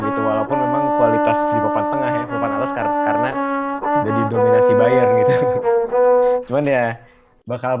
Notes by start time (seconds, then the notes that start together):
0.00 C#4
0.48 D4
2.28 C#4
2.79 D4
3.31 C#4
3.84 D4
4.06 C#4
4.34 B3
5.62 A#3
5.91 B3